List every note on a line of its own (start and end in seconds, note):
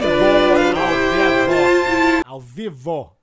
0.00 0.75 D4
0.00 0.76 F4
0.00 0.74 B4
0.00 0.55 D5
0.55 0.74 F5
0.74 1.48 E4
0.74 1.48 G4
0.74 2.22 C5
0.74 1.48 G5
1.48 1.85 F4
1.48 2.22 F4
1.48 2.22 A5
1.88 2.22 E4